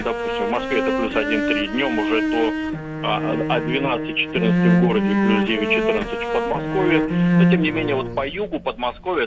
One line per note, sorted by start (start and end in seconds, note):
0.00 0.55 A#3
0.56 1.10 C4
1.12 1.65 D4
1.65 2.72 D#4
2.72 4.34 D#3
4.34 4.89 F3
4.93 5.47 G3
5.47 6.01 A3
6.02 6.54 A#3
6.54 7.09 D#3
7.09 7.64 F3
7.64 8.18 A#2